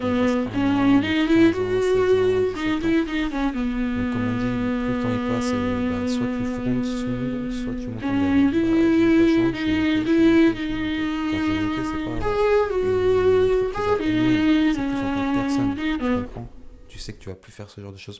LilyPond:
\new Staff \with { instrumentName = "viola" } { \time 4/4 \tempo 4 = 118 b4 cis'4 dis'8 e'8 fis'4~ | fis'4 dis'8 e'8 dis'8 cis'8 b4~ | b1~ | b2.~ b8. cis'16~ |
cis'8. e'2 dis'4 e'16~ | e'8. dis'2.~ dis'16 | gis'4 fis'2 gis'8 dis'8~ | dis'4 cis'2 dis'8 b8 | }